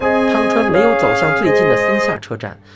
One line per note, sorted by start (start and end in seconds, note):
0.00 0.70 C4
0.00 2.16 G#4
0.00 0.70 D#5
0.00 0.72 G#5
0.70 1.43 C#4
0.70 1.42 C#5
0.70 1.44 F5
1.43 2.16 G#3
1.43 2.15 C5
1.43 2.16 D#5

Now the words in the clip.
汤川没有走向最近的森下车站，